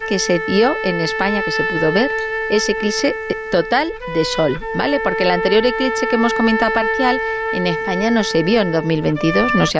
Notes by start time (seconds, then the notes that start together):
0.00 A4
4.00 B4
4.60 A4
9.15 D5